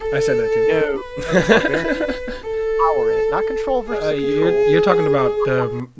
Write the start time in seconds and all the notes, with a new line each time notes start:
0.00 A4
0.96 B4
2.42 A4
3.87 G#4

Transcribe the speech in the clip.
I said that too. no, power it, not control versus Uh, control. you're you're talking about the